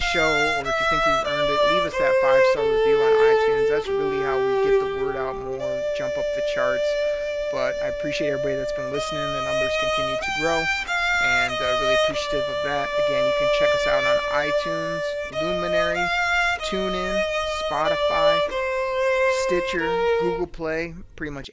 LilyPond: \new Staff \with { instrumentName = "violin" } { \time 4/4 \tempo 4 = 94 f''4 e''4 d''4 c''4 | a'2 g'2~ | g'8. d''2.~ d''16~ | d''2 dis''2 |
g''4 f''4 dis''4 d''4~ | d''1 | dis''4 f''4 dis''2 | d''4 c''2 ais'4 | }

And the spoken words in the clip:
show, or if you think we've earned it, leave us that five star review on iTunes. That's really how we get the word out more, jump up the charts. But I appreciate everybody that's been listening. The numbers continue to grow and uh, really appreciative of that. Again, you can check us out on iTunes, Luminary, TuneIn, Spotify, Stitcher, Google Play, pretty much